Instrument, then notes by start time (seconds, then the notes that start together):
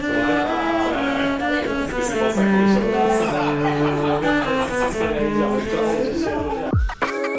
cello
0.00 D4
0.47 E4
0.94 C#4
1.40 D4
1.66 C#4
1.91 B3
2.12 A3
2.34 G3
2.81 A3
3.29 D3
4.23 D4
4.44 C4
4.69 B3
4.92 A3
5.18 G#3
5.64 A3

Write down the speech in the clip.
Sur. Attendez, C'est c'est pour ça qu'on est chirurgien. Voilà. C'est ça Ah, c'est ce que j'allais dire. En même temps,